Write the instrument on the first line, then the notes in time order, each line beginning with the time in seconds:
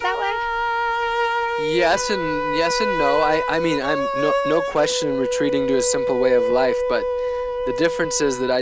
violin
0.00 A#4
1.91 B4
3.81 C#5
4.74 B4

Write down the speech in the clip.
that way? Yes and yes and no. I, I mean I'm no no question retreating to a simple way of life, but the difference is that I